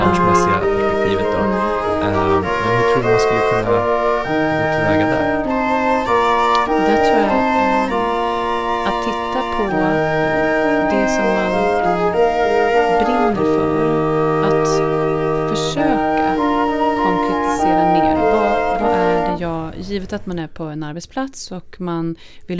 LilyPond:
<<
  \new Staff \with { instrumentName = "flute" } { \time 4/4 \tempo 4 = 99 c''4 dis''4 c''4 ais'4 | cis''4 dis''4 d''4 g''4~ | g''4 a''4 ais''4 g''4 | a''4 ais''2. |
g''2. f''8. gis''16 | f''2 dis''2~ | dis''2 g''4 ais''4~ | ais''8 gis''8 g''4 f''2 | }
  \new Staff \with { instrumentName = "viola" } { \time 4/4 gis'4 ais'4. gis'4 g'8 | ais'4 c''4 ais'2~ | ais'4 c''4 d''4 ais'4 | c''4 d''2. |
ais'2 c''4. gis'8 | ais'4. gis'8 g'2~ | g'2 ais'2~ | ais'2 c''4 ais'4 | }
  \new Staff \with { instrumentName = "trombone" } { \time 4/4 f'4 dis'2. | f'4 fis'4 f'4 dis'4~ | dis'2 f'4 dis'4~ | dis'4 f'2. |
dis'1~ | dis'4 d'4 ais2~ | ais2 dis'4 f'8 dis'8 | f'4 dis'2 d'4 | }
  \new Staff \with { instrumentName = "tuba" } { \time 4/4 f4 g4 gis4 dis'4 | ais4 a4 ais4 dis4 | dis'8 d'8 c'4 ais4 dis'8 d'8 | c'4 ais2. |
dis4 dis'8 d'8 c'8 ais8 gis8 f8 | ais8 gis8 ais4 dis2~ | dis2 dis'4 d'4~ | d'4 dis'4 a4 ais4 | }
>>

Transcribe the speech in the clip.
branschmässiga perspektivet då Mm. Ehm, Men hur tror du man skulle kunna gå tillväga där? Där tror jag ehm, att titta på eh, det som man brinner för. Att försöka konkretisera ner. Vad, vad är det jag, givet att man är på en arbetsplats och man vill